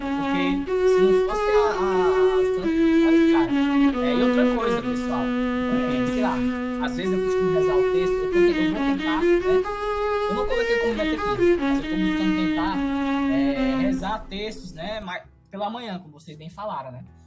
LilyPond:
\new Staff \with { instrumentName = "viola" } { \time 4/4 \tempo 4 = 137 cis'4. fis'4. gis'4 | fis'2 e'2 | cis'4 b4. ais8 b4~ | b1 |
fis'2. f'8 dis'8 | cis'8 dis'8 f'8 fis'8 gis'2 | ais'4 dis'8 gis'8 f'8 cis'8 dis'4~ | dis'4 cis'2 c'4 | }